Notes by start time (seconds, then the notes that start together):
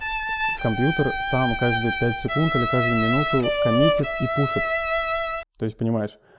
0.00 A5
0.58 G5
2.28 E5
3.43 D5
4.03 E5